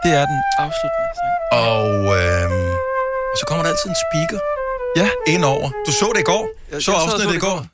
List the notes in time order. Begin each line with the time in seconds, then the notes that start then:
0.00 F5
0.21 G5
0.68 E5
1.16 F5
1.39 E5
1.62 D5
2.49 C5
3.40 D5
3.87 E5
4.34 D5
4.56 C5
4.78 B4
5.20 A4
5.70 G#4
6.10 A4